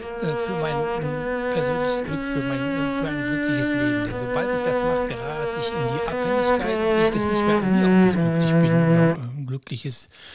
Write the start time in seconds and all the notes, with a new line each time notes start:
0.00 A#3
1.02 B3
2.07 C#4
3.06 D4
4.10 B3
5.09 A#3
6.10 B3
6.62 A3
7.12 G#3
7.62 F#3
8.15 E3